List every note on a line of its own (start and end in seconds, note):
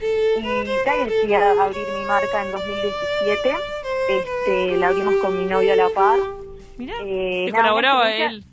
0.00 0.43 A4
0.43 0.64 B4
0.65 0.86 C5
0.86 1.07 B4
1.08 1.28 A4
1.28 1.70 G#4
1.72 2.56 C#5
2.56 3.83 D5
3.83 4.25 C5
4.25 4.67 B4
4.69 5.51 G4
5.51 5.94 A4
5.96 6.38 G4